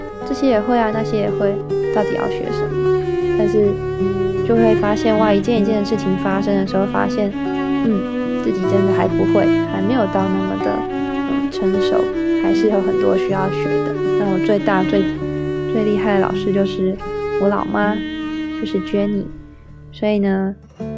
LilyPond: \new Staff \with { instrumentName = "viola" } { \time 4/4 \tempo 4 = 99 gis'2. ais'4 | gis'8 fis'8 f'4 fis'4. f'8 | dis'4 cis'2 b4 | cis'4 b4 fis'4 e'4 |
d'2 cis'4 fis'4 | e'4 fis'4 gis'4 fis'8 e'8 | dis'4 fis'2. | gis'4 dis'2. | }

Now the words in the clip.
这些也会啊，那些也会，到底要学什么？但是就会发现，哇，一件一件的事情发生的时候，发现，嗯，自己真的还不会，还没有到那么的，嗯，成熟。还是有很多需要学的。那我最大最最厉害的老师就是我老妈，就是 Jenny。所以呢，